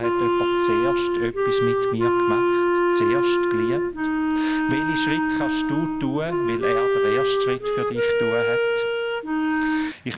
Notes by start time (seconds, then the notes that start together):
0.00 F4
1.33 G4
1.97 F4
3.92 D#4
6.28 F4
6.59 G4
7.59 G#4
7.94 A#4
9.23 D#4